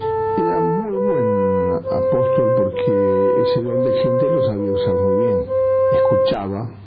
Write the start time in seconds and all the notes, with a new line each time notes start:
0.00 A4
0.92 B4
1.83 C5
2.71 B4
3.64 C5
4.55 B4
5.46 C5